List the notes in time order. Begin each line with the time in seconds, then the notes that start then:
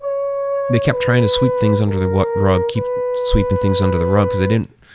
0.00 C#5
0.91 B4
1.86 A#4
2.74 B4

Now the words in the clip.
they kept trying to sweep things under the rug, keep sweeping things under the rug because they didn't